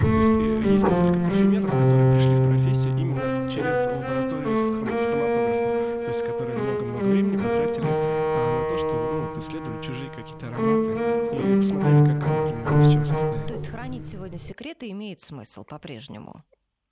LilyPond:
\new Staff \with { instrumentName = "double bass" } { \time 4/4 \tempo 4 = 142 a4. g8 f4 g4 | c2.~ c8 c'8~ | c'8 b4 c'4 a4 ais8~ | ais2.~ ais8 gis8~ |
gis8 g4 ais4 dis4.~ | dis1~ | dis4 a4 ais4 g4 | d4 dis4 d4 dis4 | }